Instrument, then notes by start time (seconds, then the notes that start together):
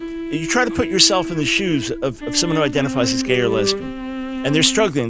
viola
0.00 E4
2.20 D4
2.73 C4
3.26 G3
3.80 C4